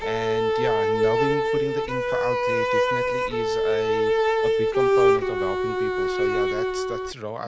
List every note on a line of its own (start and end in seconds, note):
0.00 1.87 A4
1.87 3.30 B4
3.31 4.73 A4
4.73 5.21 G4
5.21 7.11 F#4